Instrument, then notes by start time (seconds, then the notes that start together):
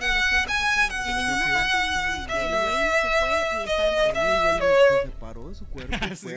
violin
0.00 F#5
0.48 G#5
0.90 F#5
2.28 E5
3.66 D#5
4.14 E5
4.60 C#5